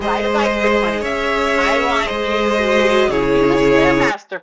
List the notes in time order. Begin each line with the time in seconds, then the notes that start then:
0.00 G#3 G#4 C5 D#5
1.00 C#4 C#5 E5
2.06 G#3 C5 D#5
2.58 F#4
3.08 C#3 E4 G#4 C#5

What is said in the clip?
ride a bike for 20 minutes. I want you to do the Stairmaster